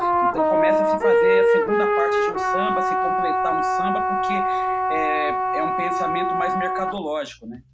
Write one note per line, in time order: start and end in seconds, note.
0.00 0.33 F4
0.36 1.00 D#4
1.00 1.66 A#4
1.67 2.33 G#4
2.33 6.95 F#4